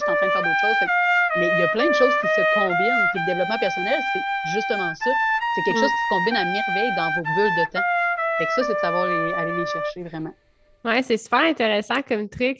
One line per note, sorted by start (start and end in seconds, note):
0.00 0.43 D5
0.43 0.87 G5
0.87 1.29 F5
1.29 1.75 D#5
1.78 2.22 D5
2.22 2.68 D#5
2.68 3.14 F5
3.15 4.97 G5
5.00 5.40 A5
5.40 6.30 A#5
6.30 7.21 G5
7.24 7.69 A5
7.74 8.17 F5
8.17 8.60 E5
8.60 9.96 D5